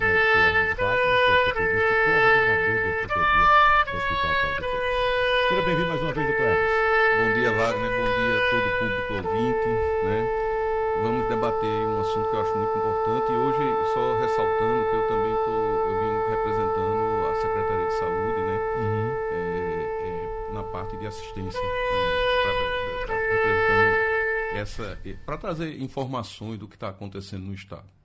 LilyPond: \new Staff \with { instrumentName = "oboe" } { \time 4/4 \tempo 4 = 78 a'4 b'4 a'2 | d''4 cis''4 b'2 | a'2 b'2 | a'1~ |
a'1~ | a'1~ | a'1 | b'2 a'2 | }